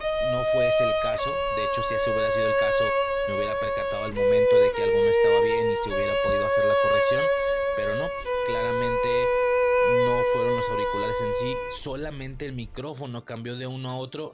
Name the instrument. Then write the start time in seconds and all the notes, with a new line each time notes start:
violin
0.00 D#5
1.18 C#5
4.16 B4
4.72 A#4
5.89 C#5
8.25 B4